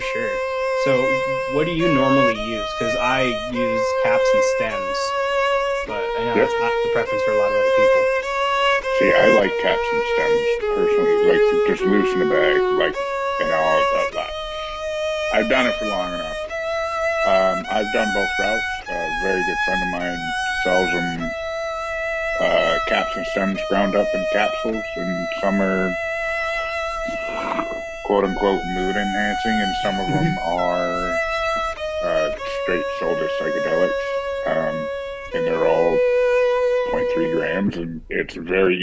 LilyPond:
\new Staff \with { instrumentName = "violin" } { \time 4/4 \tempo 4 = 51 c''4. cis''8 dis''4 c''4 | cis''4 ais'4 c''4 cis''8 c''8 | ais'4 gis'4 fis'4 cis''4 | dis''2 e''4 fis''4 |
gis''4 fis''4 e''2 | dis''4 e''2. | fis''2 e''4 dis''8 cis''8~ | cis''2 b'2 | }